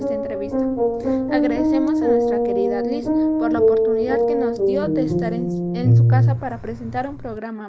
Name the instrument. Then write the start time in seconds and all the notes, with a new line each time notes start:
tuba
0.00 C#4
0.51 C4
0.77 A#3
1.04 C4
1.29 D4
1.55 D#4
2.01 A#3
3.05 D#4
3.56 A3
4.08 A#3
4.58 G3
4.83 D#3
5.09 F3
5.83 A#2